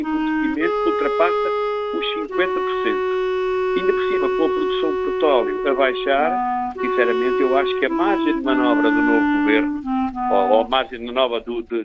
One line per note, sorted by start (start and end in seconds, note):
0.00 0.56 D#4
0.58 2.26 G#4
2.28 6.17 F#4
6.17 6.73 B3
6.75 7.85 F#4
7.85 8.41 E4
8.42 9.82 D4
9.82 10.10 C4
10.11 10.67 B3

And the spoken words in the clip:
empobrecimento que ultrapassa os 50%. Ainda por cima, com a produção de petróleo a baixar, sinceramente, eu acho que a margem de manobra do novo governo, ou, ou a margem de manobra do, de,